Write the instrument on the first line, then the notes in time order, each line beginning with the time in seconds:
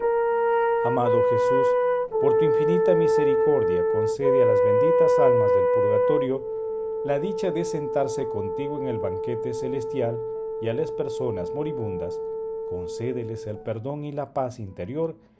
horn
0.00 A#4
1.02 B4
2.11 A4
4.21 B4
6.31 A4